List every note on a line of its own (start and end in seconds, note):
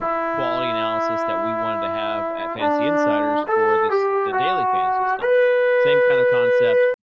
0.00 2.59 E4
2.59 3.46 D4
3.47 3.89 A4
3.89 4.33 G4
4.33 5.20 F#4
5.21 6.94 B4